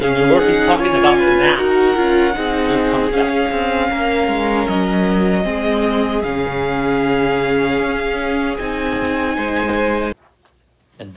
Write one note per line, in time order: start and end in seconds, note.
0.00 0.40 C#4
0.00 1.56 C#4
0.00 0.78 G#4
0.00 0.38 F5
0.38 0.78 D#4
0.38 0.77 F#5
0.78 1.56 F4
0.78 1.17 C#5
0.78 1.57 G#5
1.18 1.57 B4
1.56 1.95 D#4
1.56 1.95 F#4
1.56 2.35 A#4
1.56 3.12 F#5
1.95 2.35 C#4
1.95 2.33 F4
2.33 3.11 C4
2.33 3.11 D#4
2.33 3.90 G#4
3.11 3.50 C#4
3.11 5.43 C#4
3.11 4.68 F5
3.51 3.90 C4
3.90 4.27 A#3
3.90 5.43 A#4
4.27 4.66 G#3
4.68 5.45 F#3
4.68 6.23 D#5
5.43 6.23 G#3
5.43 6.21 C4
5.43 9.33 G#4
6.23 7.79 C#3
6.23 8.58 C#4
6.23 8.57 F5
7.79 8.57 C#4
8.57 9.37 C4
8.57 10.12 D#4
8.57 10.12 G#5
9.36 10.12 G#3
9.36 10.12 C5